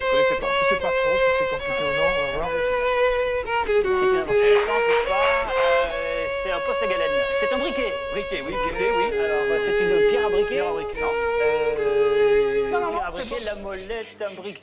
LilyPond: \new Staff \with { instrumentName = "violin" } { \time 4/4 \tempo 4 = 148 c''4 cis''4 c''2 | cis''2 b'2~ | b'8 ais'8 gis'8 fis'4 gis'4 ais'8~ | ais'8 cis''4 c''4 cis''4.~ |
cis''1~ | cis''4 b'8 ais'4 gis'4.~ | gis'2. ais'4~ | ais'4 gis'2. | }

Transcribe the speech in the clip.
Vous connaissez pas. Je sais pas trop si c'est compliqué ou non, on va voir. Qu'est-ce que c'est C'est une invention simple ou pas Euh, C'est un poste à galène. C'est un briquet. Briquet, oui, briquet, oui. Alors, euh, c'est une pierre à briquet Pierre à briquet. Non. Euh, Non, non, non, pierre à c'est briquet, bon. la molette, un briquet.